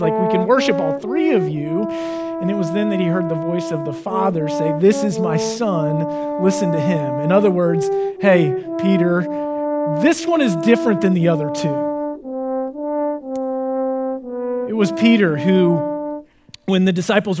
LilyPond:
\new Staff \with { instrumentName = "horn" } { \time 4/4 \tempo 4 = 118 a4 cis'4 fis'4 e'4~ | e'1 | a8 d'4 cis'8 a4 d'4~ | d'2. g'4 |
fis'4 e'4 d'2 | e'2 d'2 | c'4 d'4 c'2 | b4 e'4 d'2 | }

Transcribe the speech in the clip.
like, we can worship all three of you. And it was then that he heard the voice of the Father say, This is my son, listen to him. In other words, hey, Peter, this one is different than the other two. It was Peter who, when the disciples